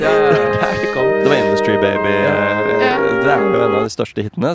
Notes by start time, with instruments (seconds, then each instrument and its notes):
0.00 tuba G#3, trombone G#4, horn C5, trumpet D#5
0.97 tuba G3, trombone D#4, horn A#4
1.94 tuba G#3, horn G#4, trumpet C5
2.90 tuba A#3, trombone C#4, horn G4, trumpet A#4
3.37 trumpet G#4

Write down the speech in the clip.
Ja, ja, ja. Det var der kom. Det var Industry Baby. Ja. eh, Ja. Det er jo en av de største hitene.